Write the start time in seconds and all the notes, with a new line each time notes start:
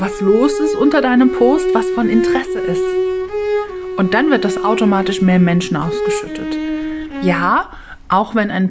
0.00 G#4
1.16 F#4
2.01 F4
2.44 F#4
3.28 G#4
3.68 F#4
5.82 G#4
6.24 D#4
7.09 C#4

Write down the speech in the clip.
was los ist unter deinem Post, was von Interesse ist. Und dann wird das automatisch mehr Menschen ausgeschüttet. Ja, auch wenn ein